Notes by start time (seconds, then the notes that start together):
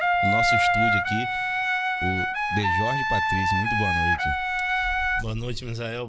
0.00 F5
1.04 F#5
2.34 G#5
2.63 A5
3.65 G#5
4.18 F#5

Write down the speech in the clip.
no nosso estúdio aqui, o De Jorge Patrício. Muito boa noite. Boa noite, Misael.